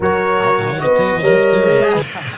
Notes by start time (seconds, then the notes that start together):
0.00 F#3 F#4 A#4 C#5
0.80 B3 B4 D#5
1.19 G3 A#4 C#5
1.61 G#3
1.82 G#4
1.93 B4